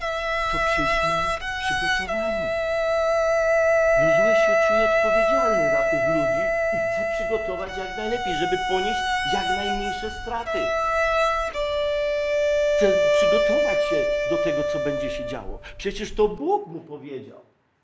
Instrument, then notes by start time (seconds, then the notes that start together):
violin
0.00 E5
1.40 F#5
2.07 E5
7.68 F#5
10.45 E5
11.53 D5